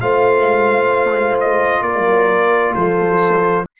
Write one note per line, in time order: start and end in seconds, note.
0.00 1.81 A3
0.00 3.64 F4
0.00 1.84 C5
0.00 1.36 F5
1.40 1.82 D#5
1.81 2.72 A#3
1.81 2.73 A#4
1.81 2.73 D5
2.73 3.66 F3
2.73 3.64 A4
2.73 3.65 C5